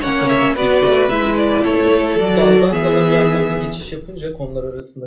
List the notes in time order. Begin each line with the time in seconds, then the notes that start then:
0.00 A#3 C#4 C#5 F#5
0.28 E5
0.54 B3 F#4 B4 D5
0.85 A3
1.08 G#3 E4 E5
1.37 D5
1.63 A3 A4 C#5
2.17 F#3 F#4 D5
2.68 E3 B3 G#4 E5